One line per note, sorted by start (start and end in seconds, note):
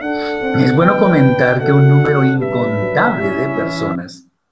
0.00 0.39 D4
0.00 3.17 D4
0.00 0.81 A4
0.00 0.80 F#5
0.41 0.78 C4
0.78 1.57 B3
0.78 1.56 B4
0.78 1.59 G5
1.56 2.36 A3
1.56 2.35 F#4
1.56 2.38 F#5
2.36 2.76 G3
2.36 3.14 B4
2.36 3.95 E5
2.79 3.16 F#3
3.14 3.56 G3
3.14 3.95 C#4
3.14 3.93 E4
3.56 3.95 E3